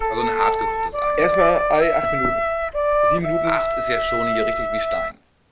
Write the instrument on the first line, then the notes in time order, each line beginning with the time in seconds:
flute
0.00 A4
0.92 D5
1.79 E5
2.73 D5
3.22 E5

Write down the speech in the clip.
Also ein hart gekochtes Ei. Erstmal Ei 8 Minuten. 7 Minuten. Acht ist ja schon hier richtig wie Stein.